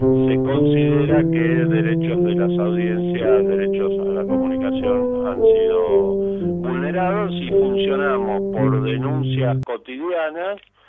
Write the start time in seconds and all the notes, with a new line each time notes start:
0.00 C3
0.53 D3
1.08 E3
2.12 F3
3.23 G3
4.28 C4
4.82 B3
5.38 A3
5.88 G3
6.40 F3
7.50 G3
8.57 C3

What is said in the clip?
se considera que derechos de las audiencias, derechos a la comunicación han sido vulnerados y funcionamos por denuncias cotidianas